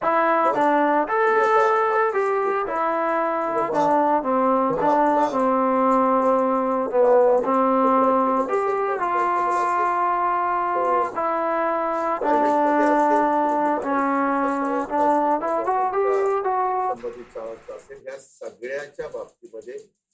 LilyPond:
\new Staff \with { instrumentName = "trombone" } { \time 4/4 \tempo 4 = 113 e'4 d'4 a'2 | g'4 e'2 d'4 | c'4 d'4 c'2~ | c'4 b4 c'2 |
g'4 f'2.~ | f'4 e'2 d'4~ | d'2 cis'2 | d'4 e'8 fis'8 g'4 fis'4 | }